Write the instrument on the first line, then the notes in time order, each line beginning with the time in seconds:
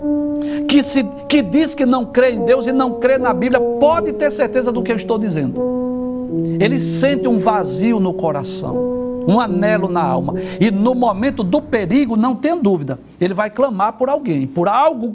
tuba
0.00 D4
0.78 C#4
2.36 A#3
3.19 B3
3.52 A#3
3.95 G#3
4.73 F#3
5.55 B3
6.28 E3
7.09 F#3
8.71 B3
9.47 F3
10.31 F#3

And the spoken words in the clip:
que, se, que diz que não crê em Deus e não crê na Bíblia, pode ter certeza do que eu estou dizendo. Ele sente um vazio no coração, um anelo na alma. E no momento do perigo, não tem dúvida, ele vai clamar por alguém, por algo